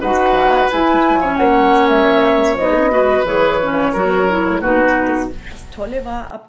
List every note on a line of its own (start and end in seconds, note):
0.00 0.69 D#4
0.00 0.71 F#4
0.00 1.19 B4
0.00 0.70 F#5
0.71 1.22 E4
0.71 1.38 E4
0.71 1.37 G#5
1.20 2.58 C#4
1.20 2.91 C#5
1.37 2.58 A#3
1.37 1.88 F#5
1.88 2.56 E5
2.57 3.24 B3
2.57 2.90 D#4
2.57 3.25 D#5
2.90 3.24 F#4
2.90 3.92 B4
3.24 3.92 E3
3.24 3.60 G#4
3.24 4.61 C#5
3.62 3.95 C#4
3.92 4.62 F#3
3.92 4.29 F#4
3.92 4.61 A#4
4.29 4.62 E4
4.61 5.30 B2
4.61 5.30 D#4
4.61 5.29 F#4
4.61 5.29 B4